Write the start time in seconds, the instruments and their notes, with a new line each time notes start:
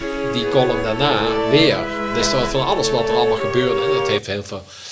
0.00 cello C#4, viola E4, violin G#4 C#5
0.43 cello B3
0.84 cello A3, violin A4
1.26 violin D5
1.68 cello G#3, violin B4 E5
2.52 cello A3, violin A4 C#5
2.96 viola A4
3.37 cello A#3, viola G4, violin C#5